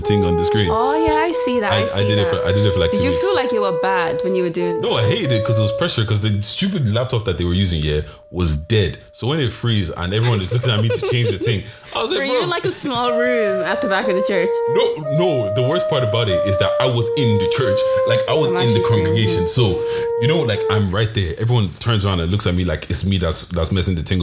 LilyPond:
\new Staff \with { instrumentName = "horn" } { \time 4/4 \tempo 4 = 92 gis'4 a'4 b'8 cis''8 b'4~ | b'2. a'8 b'8 | cis''4 d''2.~ | d''1~ |
d''1 | dis''4 d''8 c''8 ais'4 dis''4~ | dis''4 d''4 ais'4 c''4 | ais'4. a'8 ais'4. a'8 | }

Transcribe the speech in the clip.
thing on the screen. Oh yeah, I see that. I, I, see I did that. it for I did it for like Did you weeks. feel like you were bad when you were doing? No, I hated it because it was pressure because the stupid laptop that they were using yeah was dead. So when it freeze and everyone is looking at me to change the thing, I was like, Were you in like a small room at the back of the church? no, no. The worst part about it is that I was in the church, like I was I'm in the screaming. congregation. So you know, like I'm right there. Everyone turns around and looks at me like it's me that's that's messing the thing